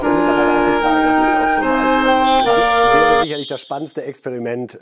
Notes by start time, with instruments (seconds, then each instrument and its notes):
0.00 bassoon D4, clarinet F4, oboe A#4, flute G#5
0.81 clarinet D#4, bassoon D#4, flute G5
1.61 bassoon C4, oboe C5, flute G#5
2.06 flute G5
2.43 bassoon A#3, clarinet A#4, oboe D5, flute F5
2.86 clarinet G#4